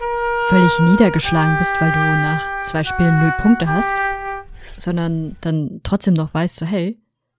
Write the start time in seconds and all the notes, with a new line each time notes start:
0.00 A#4
1.23 G4
2.84 F#4
3.65 G4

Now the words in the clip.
völlig niedergeschlagen bist, weil du nach zwei Spielen null Punkte hast, sondern dann trotzdem noch weißt, so hey,